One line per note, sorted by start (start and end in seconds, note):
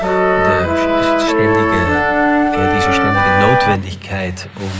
0.00 0.62 F#3
0.00 0.64 F#4
0.00 0.62 A4
0.00 0.65 D#5
0.62 1.26 G#3
0.62 1.86 E4
0.62 1.24 B4
0.62 1.28 E5
1.26 1.85 A3
1.26 2.51 A4
1.26 1.90 C#5
1.85 2.79 D4
1.85 2.49 D4
1.91 3.13 F#5
2.50 3.13 A4
2.50 3.75 D5
2.82 3.13 C#4
3.13 3.75 B3
3.13 3.75 B4
3.13 3.75 G5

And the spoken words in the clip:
der ständige, ja, diese ständige Notwendigkeit,